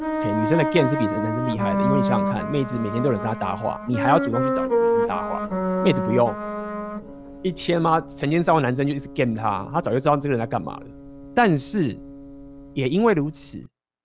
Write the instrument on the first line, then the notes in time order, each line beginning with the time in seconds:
bassoon
0.00 D#4
1.57 G3
2.36 G#3
3.91 C#4
4.31 C4
4.69 A#3
5.09 G#3
5.49 F#3
6.24 G#3
7.00 C#3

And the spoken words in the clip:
OK，女生的 game 是比男生厉害的，因为你想想看，妹子每天都有人跟她搭话，你还要主动去找女生搭话，妹子不用。一天吗？成千上万男生就一直 game 他，他早就知道这个人在干嘛了。但是也因为如此，